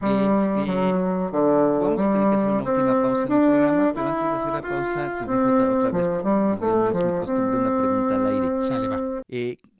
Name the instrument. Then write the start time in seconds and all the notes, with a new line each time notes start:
bassoon
0.01 G3
0.66 F#3
1.31 D3
1.96 G3
2.64 C4
3.28 D4
3.94 E4
4.62 F4
5.26 C4
5.91 F3
6.23 G3
6.60 A3
6.92 F3
7.25 C4